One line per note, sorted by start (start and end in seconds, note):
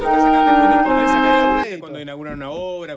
0.00 1.64 D#4
0.00 0.43 D#4
0.00 0.82 A#4
0.00 0.85 G5
0.45 0.85 D4
0.84 1.64 C4
0.84 1.64 C5
0.84 1.64 G#5